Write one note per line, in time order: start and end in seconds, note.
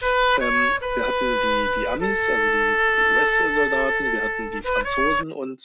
0.01 0.40 B4
0.40 0.80 C#5
0.81 1.99 B4
1.99 4.61 A4
4.64 4.83 B4
4.83 5.23 C#5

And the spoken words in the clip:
Ähm, wir hatten die, die Amis, also die, die US-Soldaten, wir hatten die Franzosen und